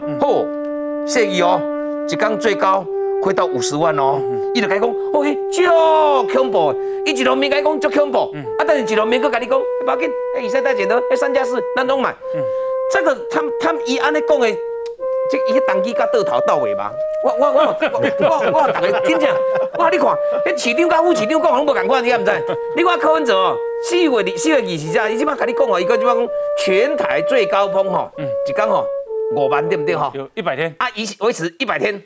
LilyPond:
\new Staff \with { instrumentName = "horn" } { \time 4/4 \tempo 4 = 64 d'2. g'8 fis'8 | g'1~ | g'4 a'4 b'2~ | b'4 c''4 ais'2 |
c''4 d''4 dis''4 cis''4 | c''4 d''4 dis''4 ais'4~ | ais'2~ ais'8 a'8 ais'8 c''8 | d''2 cis''4 a'4 | }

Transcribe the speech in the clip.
嚯，谢意哦。一天最高 会到五十万哦，伊就甲伊讲，OK，足 恐怖，伊一农民甲伊讲足恐怖，啊，但是一农民佫甲你讲，不要紧，哎，以色列剪刀，哎，三加四，咱拢买。这个他他伊安尼讲的，这伊当机甲倒头到尾嘛。我我我我我我大家真正，哇，你看，迄市长甲副市长讲拢无共款，你敢毋知？你看柯文哲哦，四月二四月二十日，伊即摆甲你讲哦，伊个即摆讲全台最高峰吼，一讲吼。五万对不对哈？有一百天啊，维维持一百天。